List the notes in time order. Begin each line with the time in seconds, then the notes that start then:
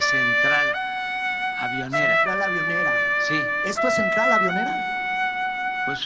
0.00 D5
0.73 F#5
1.92 E5
2.25 D5
3.76 E5
4.49 F#5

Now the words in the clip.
central, avionera. Central avionera. Sí. ¿Esto es central avionera? Pues